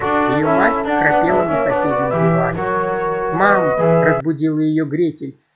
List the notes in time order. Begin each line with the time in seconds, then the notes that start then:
0.00 D4 F#4 A4 D5
0.43 C#4 E4 E5
0.85 D4 F#5
1.06 B3 D5
1.27 G#3 B4 E5
1.46 A#3 C#4 C#5
1.68 B3 D4 D5
1.90 F#4 B4
2.10 E3 G4 E5
2.31 C#5
2.54 F#3 F#4 A#4 C#5
3.39 B3 B4 D#5
3.78 E3 G#4 E5